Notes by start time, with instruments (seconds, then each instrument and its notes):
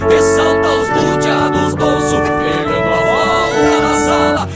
0.00 tuba A3, trombone C#4, horn E4, trumpet A4
0.86 tuba D3, trombone D4, horn F#4
1.76 tuba D4, trombone F#4, horn A4, trumpet D5
2.64 tuba C#4, trombone E4, trumpet E5
3.50 tuba D4, trombone A4, trumpet F#5
3.98 horn D5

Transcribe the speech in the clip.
E salta os buteados bolso Pegando a volta da sala